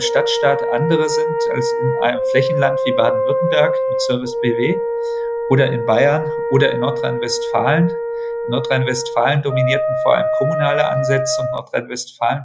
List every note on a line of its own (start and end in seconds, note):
0.00 2.11 A#4
2.11 4.22 C5
4.23 9.47 A#4
9.47 11.58 D#5